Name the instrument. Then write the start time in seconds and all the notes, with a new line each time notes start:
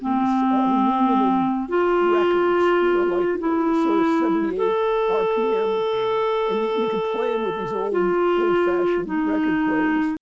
clarinet
0.00 C4
1.68 F4
3.39 E4
4.56 A4
7.91 F4
9.05 D#4